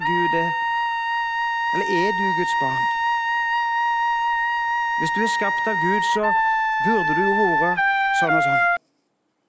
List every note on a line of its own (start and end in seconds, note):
0.00 6.21 A#5
6.22 7.76 A5
7.76 8.28 G5
8.28 8.77 F5